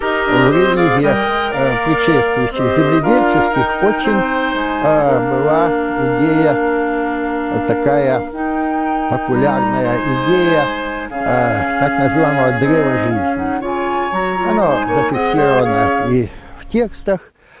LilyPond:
<<
  \new Staff \with { instrumentName = "flute" } { \time 4/4 \tempo 4 = 119 dis''4. f''8 g''4 f''4~ | f''4 dis''4 f''4 g''4~ | g''4 gis''4 f''2~ | f''1~ |
f''8 g''2 ais''4 gis''8~ | gis''2 f''2~ | f''4 dis''4 f''8 fis''8 gis''4 | ais''4 gis''4 fis''4 f''4 | }
  \new Staff \with { instrumentName = "oboe" } { \time 4/4 ais'4 c''8 d''8 dis''4 d''4~ | d''4 c''4 ais'2 | c''2 ais'2~ | ais'1~ |
ais'2.~ ais'8 c''8~ | c''2 gis'2~ | gis'2. cis''4~ | cis''4 c''8 cis''8 dis''8 c''8 cis''4 | }
  \new Staff \with { instrumentName = "clarinet" } { \time 4/4 g'4. gis'8 ais'2~ | ais'4 g'4 f'4 dis'4~ | dis'2 d'2~ | d'1~ |
d'8 dis'2.~ dis'8~ | dis'2 cis'2~ | cis'4 dis'4 cis'8 dis'8 f'4 | fis'8 f'8 dis'4 gis'2 | }
  \new Staff \with { instrumentName = "bassoon" } { \time 4/4 dis'8 d'8 c'4 g8 gis8 ais4~ | ais4 c'4 d'4 dis'4 | c'4 gis4 ais2~ | ais1~ |
ais8 dis'2 g4 gis8~ | gis2 cis2 | cis'4 c'4 cis'4 cis4 | fis4 gis8 ais8 c'8 gis8 cis'4 | }
>>